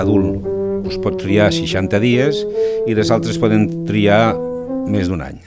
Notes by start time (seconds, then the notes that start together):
0.00 G2
0.43 G3
0.83 F#3
1.26 E3
1.70 F#3
2.11 G#3
2.52 A3
2.97 E3
4.26 B3
4.67 C4